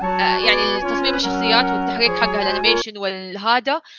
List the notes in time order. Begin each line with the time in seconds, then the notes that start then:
0.00 F#3 F#4 C#5 A5
0.39 B3 D5 G#5
0.79 C#4 F4 C#5
1.02 B4
1.17 F#3 C#4 A#4 F#5
2.00 F3 G#4 C#5 G#5
2.20 F#3
2.40 G#3 F#4 C5
2.62 A#3 F4 C#5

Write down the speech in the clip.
آه، يعني تصميم الشخصيات والتحريك حقها ال animation والهذا